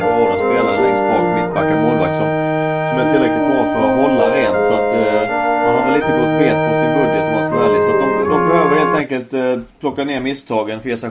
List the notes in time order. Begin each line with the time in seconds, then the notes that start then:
0.00 A#3 D4 A#4 F5
0.36 G#3 C4
0.74 G3 D4
1.16 F3
1.51 D#3 D#4 G5
3.01 D#4
3.37 D4
3.78 C4 C5
4.14 A#3
4.52 G#3 F5
5.27 A#3 D4 A#4
6.00 D#3 D#4 G5
7.51 G#3 G#4 C5
7.88 G3
8.23 F3 F4 C#5